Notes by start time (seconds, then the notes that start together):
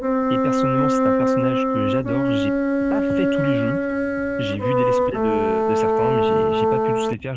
0.00 C4
2.03 C#4
4.59 B3
5.13 A3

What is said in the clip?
Et personnellement, c'est un personnage que j'adore. J'ai pas fait tous les jeux. J'ai vu des let's play de, de certains, mais j'ai pas pu tous les faire.